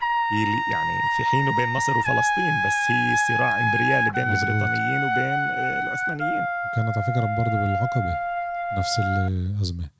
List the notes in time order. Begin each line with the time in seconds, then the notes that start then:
0.00 A#5
2.04 G#5
4.12 F#5
6.18 F5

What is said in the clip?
هي اللي- يعني في حينه بين مصر وفلسطين بس هي صراع إمبريالي بين مزبوط. البريطانيين وبين آه، العثمانيين. وكانت على فكرة برضه بالعقبة نفس الأزمة.